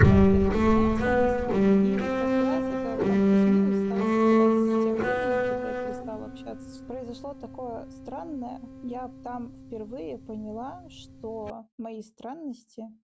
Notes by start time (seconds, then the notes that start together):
0.02 G3
0.53 A3
0.99 B3
1.52 G3
2.00 C4
3.02 G3
4.00 A3
5.02 B3
6.00 C4